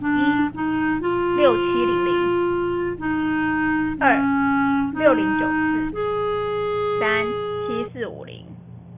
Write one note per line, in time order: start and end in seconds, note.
0.00 0.49 D4
0.54 1.00 D#4
1.00 2.97 F4
2.97 3.96 D#4
3.97 4.92 C#4
4.92 5.91 D#4
5.92 7.88 G#4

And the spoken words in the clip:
一六七零零，二六零九四，三七四五零，